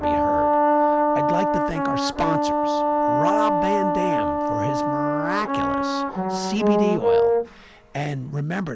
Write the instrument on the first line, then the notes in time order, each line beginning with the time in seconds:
trombone
0.00 D4
1.73 C#4
2.15 D4
5.46 C#4
6.15 F#3
6.57 G#3
7.00 A#3